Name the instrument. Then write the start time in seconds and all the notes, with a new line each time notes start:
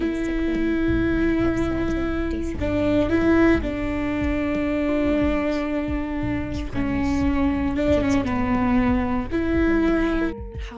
viola
0.00 E4
2.59 D4
3.09 E4
3.61 D4
6.73 C#4
7.76 D4
8.01 C#4
8.24 B3
9.31 E4